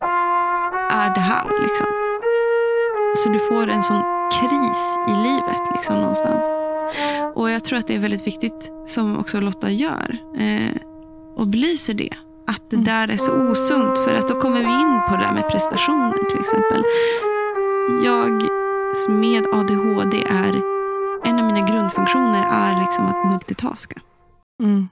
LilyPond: \new Staff \with { instrumentName = "trombone" } { \time 4/4 \tempo 4 = 82 f'4 fis'4 gis'4 ais'4 | gis'4 f'2. | dis'4. d'8 dis'2~ | dis'1~ |
dis'2 c'2 | f'4 dis'8 f'8 g'8 a'8 ais'8 gis'8 | g'1~ | g'4 e'4 f'2 | }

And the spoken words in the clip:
är det här. Liksom. Så du får en sån kris i livet liksom någonstans. Och jag tror att det är väldigt viktigt, som också Lotta gör, eh, och belyser det. Att det mm. där är så osunt, för att då kommer vi in på det där med prestationer till exempel. Jag med ADHD är, en av mina grundfunktioner är liksom att multitaska. Mm.